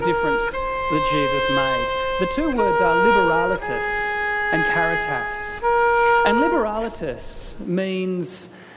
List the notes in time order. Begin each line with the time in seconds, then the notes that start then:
0.00 A#4
0.52 C5
2.56 A#4
3.60 G#4
5.62 A#4